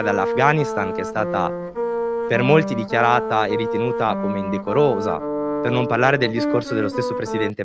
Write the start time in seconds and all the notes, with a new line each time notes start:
0.00 A#3
0.55 A3
1.14 F3
1.74 A#3
2.32 G3
2.87 A3
3.48 A#3
4.06 G3
4.65 A3
5.17 D3
6.35 D4
6.64 C#4
6.91 B3
7.24 A3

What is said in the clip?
dall'Afghanistan che è stata per molti dichiarata e ritenuta come indecorosa, per non parlare del discorso dello stesso presidente